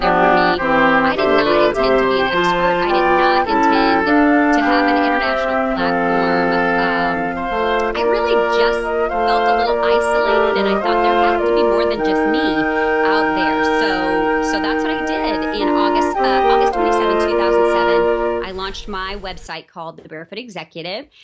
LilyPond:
<<
  \new Staff \with { instrumentName = "flute" } { \time 4/4 \tempo 4 = 104 g'4 c''4 e''8 d''8 e''8 c''16 g''16 | a''4 g''4 a''8 g''8 f''4~ | f''4 e''4 f''2~ | f''4.~ f''16 d''4. dis''8 f''16~ |
f''8. d''4. dis''8 f''4 d''16~ | d''8. g''2.~ g''16~ | g''2~ g''8 gis''8 ais''4 | g''4 f''8 dis''8 d''2 | }
  \new Staff \with { instrumentName = "oboe" } { \time 4/4 d'4 g'4 c''8 b'8 c''4~ | c''4 d''4 a'2 | g'2 a'2~ | a'8. c''4 ais'2 c''16~ |
c''8. ais'2 c''4 ais'16~ | ais'1~ | ais'1 | dis''4 c''4 ais'2 | }
  \new Staff \with { instrumentName = "clarinet" } { \time 4/4 b4 c'4 g'8 f'8 g'4 | f'2 e'4 d'4~ | d'4 c'2.~ | c'4 f'2.~ |
f'4.~ f'16 g'4 f'4~ f'16~ | f'8. dis'2.~ dis'16~ | dis'2. f'4 | g'4 f'2. | }
  \new Staff \with { instrumentName = "bassoon" } { \time 4/4 f4 e4 d4 c4 | f4 b4 cis'4 d'4 | b4 c'4 f2~ | f4 a8. ais2 a16~ |
a8. ais4 a8 g8 a4 ais16~ | ais8. dis2.~ dis16~ | dis2 dis'4 d'4 | c'8 ais8 a4 ais2 | }
>>